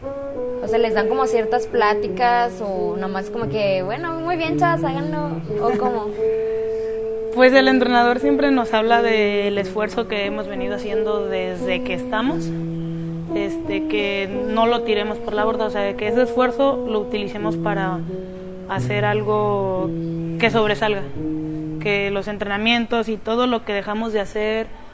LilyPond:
\new Staff \with { instrumentName = "tuba" } { \time 4/4 \tempo 4 = 88 cis'8 b8 a4. gis8 fis4 | gis4 cis4. d8 e4 | gis4 a2 gis4 | a4 gis4 fis4 cis'8 b8 |
a4 b4 e4. e'8 | dis'8 cis'8 b8 ais4 b4 ais8~ | ais8 b4 e4 fis4 b,8~ | b,4 e4 cis4 dis4 | }